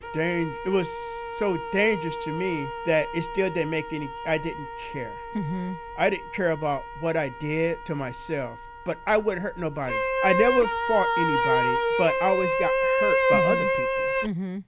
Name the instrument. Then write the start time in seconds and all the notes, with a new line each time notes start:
violin
0.01 A#4
9.87 C5
10.62 A#4
12.06 C5